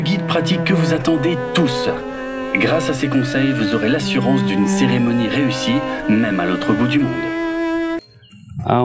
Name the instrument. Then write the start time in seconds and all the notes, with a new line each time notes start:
cello
0.00 E3
1.00 B3
2.00 C4
3.01 D4
4.00 G3
5.00 C4
6.00 D4
6.99 E4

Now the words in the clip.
guide pratique que vous attendez tous. Grâce à ces conseils, vous aurez l'assurance d'une cérémonie réussie, même à l'autre bout du monde. Ah,